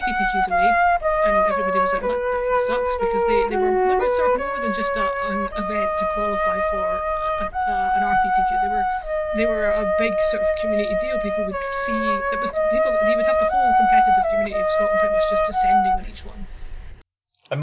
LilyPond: \new Staff \with { instrumentName = "flute" } { \time 4/4 \tempo 4 = 120 fis''4 f''4 dis''4 cis''4 | b'2 ais'4 fis'4 | b'8. cis''2~ cis''16 dis''4~ | dis''2. fis''4~ |
fis''2 dis''2~ | dis''2. cis''4~ | cis''4 dis''2 fis''4~ | fis''8 e''8 dis''2 fis''4 | }